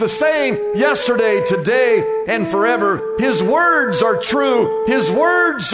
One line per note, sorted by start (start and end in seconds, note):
0.00 0.33 A4
0.35 0.99 G#4
0.99 1.64 B4
1.67 2.27 A4
2.27 2.93 E4
2.95 3.60 A4
3.63 4.25 B4
4.25 5.53 A4